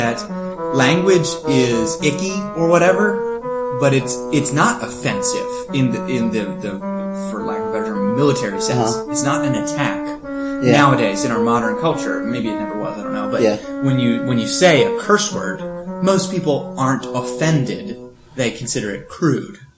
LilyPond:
\new Staff \with { instrumentName = "bassoon" } { \time 4/4 \tempo 4 = 106 gis8 fis8 e4. dis8 e8 fis8 | gis4 ais4 b4 b,4~ | b,4 b4 fis2 | g4 a4 b4 a4 |
d'2 cis'4 d'4 | ais8 b8 cis'4 dis'4 c'4 | cis'2 ais8 gis8 fis8 f8 | fis2 b,2 | }